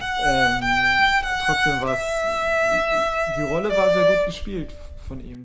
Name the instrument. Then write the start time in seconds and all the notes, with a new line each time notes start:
violin
0.00 F#5
0.61 G5
1.22 F#5
1.87 E5
3.69 D5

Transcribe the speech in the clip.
ähm, trotzdem war es, die Rolle war sehr gut gespielt von ihm.